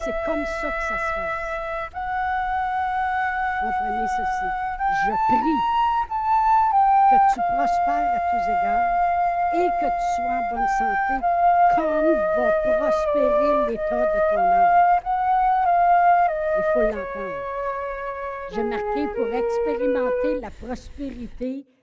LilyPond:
\new Staff \with { instrumentName = "flute" } { \time 4/4 \tempo 4 = 94 e''2. fis''4~ | fis''2.~ fis''8 g''8 | a''8 ais''4 a''4 g''4 f''8~ | f''1~ |
f''8 g''4 f''4 dis''4.~ | dis''8 d''4 dis''4 f''4 fis''8~ | fis''8 f''4 dis''4 cis''4.~ | cis''4 gis'4 ais'4 b'4 | }